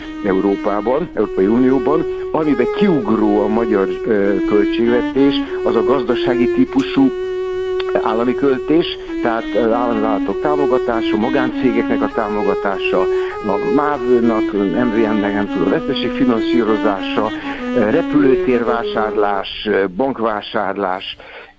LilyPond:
\new Staff \with { instrumentName = "viola" } { \time 4/4 \tempo 4 = 99 dis'2 fis'2 | gis'4 fis'2 e'4 | d'8 cis'8 fis'4 f'4 fis'4~ | fis'2. e'8 dis'8 |
cis'4 fis'4 e'8 dis'8 cis'4 | gis'4 fis'4 gis'4 fis'8 e'8 | d'4. cis'8 b4 e'8 d'8 | cis'8 dis'16 cis'16 b8 cis'8 fis8 b16 a16 gis4 | }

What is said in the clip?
Európában, Európai Unióban, amiben kiugró a magyar költségvetés, az a gazdasági típusú állami költés, tehát állami vállalatok támogatása, magáncégeknek a támogatása, a MÁV-nak, MVM-nek nem tudom, a veszteség finanszírozása, repülőtérvásárlás, bankvásárlás,